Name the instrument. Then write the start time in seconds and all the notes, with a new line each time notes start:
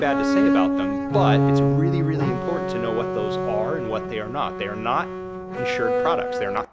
double bass
0.00 C#4
1.10 C#3
2.22 F#3
5.55 B3